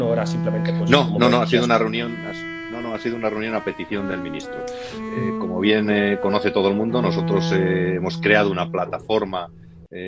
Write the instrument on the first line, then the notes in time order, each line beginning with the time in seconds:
double bass
0.00 E3
1.97 E4
3.42 D#4
3.94 C#4
4.42 B3
4.91 A3
5.92 B3
6.89 E3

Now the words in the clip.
o era simplemente pues. No, no, no, ha sido una reunión, no, no, ha sido una reunión a petición del ministro. Eh, mm. como bien eh, conoce todo el mundo, nosotros eh, hemos creado una plataforma